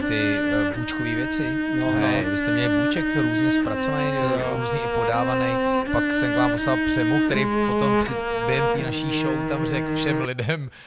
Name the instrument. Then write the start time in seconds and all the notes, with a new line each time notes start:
cello
0.00 D4
0.74 D#4
2.22 D4
2.94 D#4
3.64 C4
4.41 A#3
5.13 C4
5.86 D4
6.57 D#4
7.33 G#3
8.07 A#3
8.78 D#3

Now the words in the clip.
ty uh, bůčkové věci. No, Hej, no. Vy jste měli bůček různě zpracovaný, Jo. jo. různě i podávaný, pak jsem k vám poslal Přemu, který potom při, během té naší show tam řekl všem lidem,